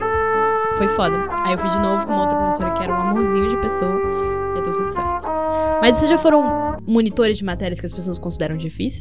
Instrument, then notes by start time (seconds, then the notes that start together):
trombone
0.00 A4
1.03 G4
1.30 F4
1.57 E4
2.07 D4
2.59 E4
2.89 F4
3.15 G4
4.94 F4
5.26 D#4
6.26 D4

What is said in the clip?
foi foda. Aí eu fiz de novo com uma outra professora que era um amorzinho de pessoa. E deu tudo certo. Mas vocês já foram monitores de matérias que as pessoas consideram difíceis?